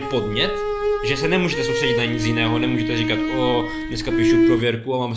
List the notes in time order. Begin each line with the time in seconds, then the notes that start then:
0.01 G#4
1.51 A#4
2.04 D#4
4.09 E4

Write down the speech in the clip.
podnět, že se nemůžete soustředit na nic jiného, nemůžete říkat, o, dneska píšu prověrku a mám